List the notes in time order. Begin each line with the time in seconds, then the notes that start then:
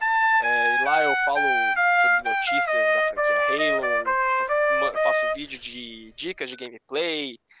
0.00 A5
0.42 G#5
0.85 F#5
1.35 G5
1.76 F5
2.24 G5
2.46 F5
2.67 D#5
3.16 D5
3.57 D#5
3.82 D5
4.05 C5
4.48 D5
4.94 D#5